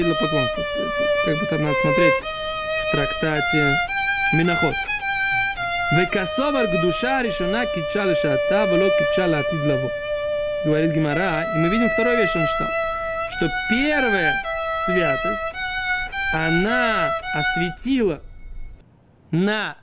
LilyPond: \new Staff \with { instrumentName = "violin" } { \time 4/4 \tempo 4 = 108 dis''4 d''2 c''4 | dis''2 f''4 g''4 | f''8 g''16 gis''16 g''4 f''4 dis''4~ | dis''4 d''2.~ |
d''1 | e''1 | fis''4 g''4 e''2 | fis''4 g''8 fis''8 e''4 fis''4 | }